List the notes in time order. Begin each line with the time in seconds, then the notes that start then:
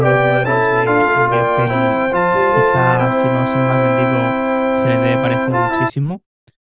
0.00 B3 G4 D5 G5
0.43 C#4 E4 A4 A5
0.86 D4 F4 F5
1.05 A3
1.29 A#3 D5 G5
1.68 C4 E4 C5
2.12 F3 F4 A5
2.34 G3
2.52 A3
2.74 F3
2.97 C4 E4 G5
5.51 F4 A5
5.70 E4